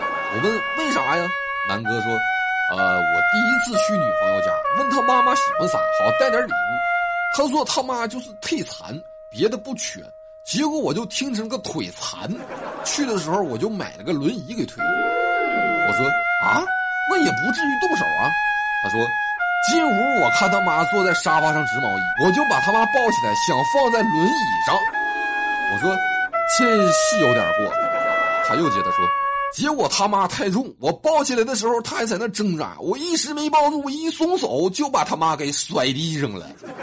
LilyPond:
\new Staff \with { instrumentName = "trumpet" } { \time 4/4 \tempo 4 = 65 cis''2 fis''4 f''4 | dis''4 cis''4 dis''4 f''4 | dis''1~ | dis''1 |
f''2 fis''4 gis''4~ | gis''4 f''2 fis''4 | gis''4 ais''4 a''4 gis''4 | fis''8 e''8 dis''4 e''4 cis''4 | }